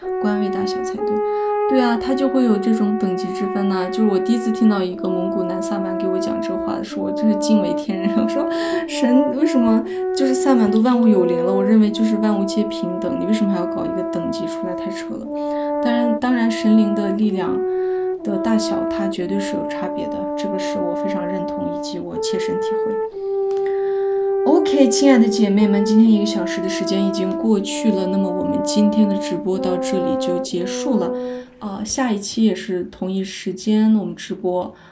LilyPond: \new Staff \with { instrumentName = "horn" } { \time 4/4 \tempo 4 = 61 fis'4 gis'4 fis'2~ | fis'4 e'2 d'4 | e'4 d'8 e'8 fis'4 b4 | e'2.~ e'8 d'8~ |
d'8 e'4 fis'4 e'4 d'8~ | d'2~ d'8 a'4 g'8~ | g'2 a'8 e'4. | d'2 c'4 b4 | }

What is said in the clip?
官位大小才对。对啊，他就会有这种等级之分呐。就是我第一次听到一个蒙古男萨满给我讲这话的时候，我真是惊为天人。我说，神为什么就是萨满都万物有灵了？我认为就是万物皆平等，你为什么还要搞一个等级出来？太扯了。当然，当然，神灵的力量的大小，它绝对是有差别的，这个是我非常认同以及我切身体会。OK，亲爱的姐妹们，今天一个小时的时间已经过去了，那么我们今天的直播到这里就结束了。呃，下一期也是同一时间我们直播。